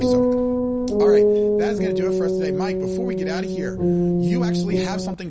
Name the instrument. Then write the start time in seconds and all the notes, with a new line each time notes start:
tuba
0.00 B3
0.90 G#3
1.76 F#3
3.78 F3
4.71 F#3